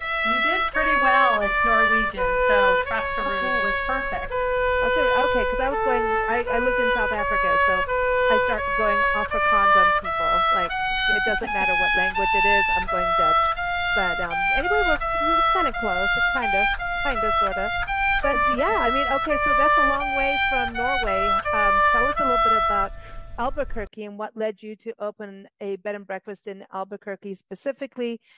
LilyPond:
\new Staff \with { instrumentName = "oboe" } { \time 4/4 \tempo 4 = 84 e''4 cis''4 d''4 b'4 | cis''2 b'2 | a'4 b'4 cis''4 b'4 | cis''4 d''4 e''4 fis''4 |
gis''4 a''4 e''4 f''4 | g''8 f''8 e''4 f''4 g''8 f''8 | e''8 f''8 g''8 d''8 e''4 d''4 | g''4 fis''8 e''8 d''4 e''4 | }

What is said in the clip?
You did pretty well. It's Norwegian, so Trosterud okay. was perfect. Okay, because I was going, I, I lived in South Africa, so I start going Afrikaans on people. Like it doesn't matter what language it is. I'm going Dutch. But um, anyway, we're it's kind of close, kind of, kind of, sort of. But yeah, I mean, okay, so that's a long way from Norway. Um, tell us a little bit about Albuquerque and what led you to open a bed and breakfast in Albuquerque specifically?